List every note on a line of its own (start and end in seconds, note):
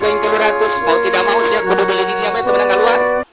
0.00 0.80 C#4
0.00 1.62 F4
0.00 0.81 G#4
0.00 2.41 C#5
0.80 1.61 A#3
0.80 2.43 A#4
1.61 2.42 F#3
1.61 3.23 F#4
2.43 3.23 B3
2.43 3.23 B4
2.43 3.23 D5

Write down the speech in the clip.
ke 300 mau tidak mau sia kudu beli di dia bae temenan keluar